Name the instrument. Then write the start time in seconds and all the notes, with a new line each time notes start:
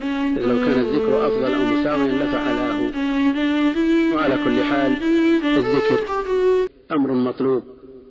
viola
0.00 C#4
0.42 B3
0.82 A3
1.45 D4
1.91 C#4
2.09 D4
2.93 C#4
3.34 D4
3.74 E4
4.18 D4
5.00 E4
5.41 D4
5.62 A4
6.07 G4
6.25 F#4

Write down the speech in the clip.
إذ لو كان الذكر أفضل أو مساويا لفعلاه. وعلى كل حال الذكر أمر مطلوب